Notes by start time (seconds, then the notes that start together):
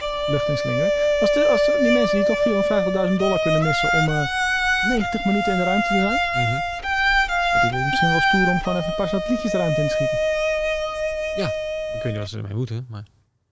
0.00 D5
3.19 D#5
3.62 F5
4.08 F#5
5.00 F5
6.83 G5
7.28 F5
7.71 G5
8.64 D#5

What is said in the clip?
lucht inslingeren. Als, de, als die mensen die toch 450.000 dollar kunnen missen om eh 90 minuten in de ruimte te zijn. mhm. Ja, die willen misschien wel stoer om gewoon even een paar satellietjes de ruimte in te schieten. Ik weet niet wat ze ermee moeten, maar...